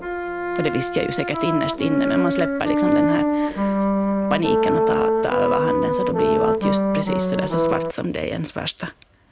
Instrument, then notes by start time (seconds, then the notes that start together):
bassoon
0.00 F4
1.32 E4
1.77 C#4
2.62 D4
3.55 G3
4.41 A3
5.27 B3
6.12 A3
6.61 G3
7.05 F#3
7.48 E3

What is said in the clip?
Och det visste jag ju säkert innerst inne, men man släpper liksom den här paniken och ta tar överhanden, så då blir ju allt just precis så där så svart som det är ens värsta,